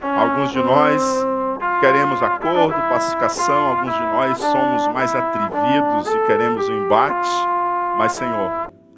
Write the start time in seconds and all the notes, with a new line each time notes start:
0.02 C#4
0.53 C4
1.60 F4
2.41 E4
2.54 D4
2.69 E4
3.37 F4
3.86 E4
4.41 D4
4.97 E4
5.52 D4
6.05 A4
6.56 G4
7.08 F4
8.15 E4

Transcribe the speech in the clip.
alguns de nós queremos acordo, pacificação, alguns de nós somos mais atrevidos e queremos um embate, mas Senhor,